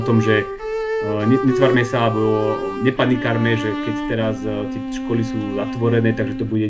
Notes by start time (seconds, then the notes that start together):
0.00 G4
0.59 A4
1.20 G4
1.47 F#4
1.77 G4
2.97 D4
4.17 C4